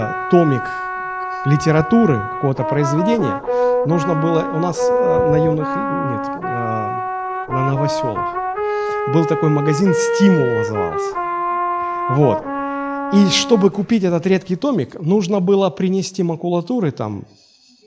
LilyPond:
\new Staff \with { instrumentName = "trombone" } { \time 4/4 \tempo 4 = 140 fis'1~ | fis'2 dis'8 e'8 dis'8 cis'8 | b4 cis'2 b4~ | b4 cis'2 fis'4~ |
fis'4. f'8 dis'4 f'8 fis'8 | gis'2. ais'4~ | ais'4 gis'8 g'8 f'2~ | f'8 dis'8 cis'2. | }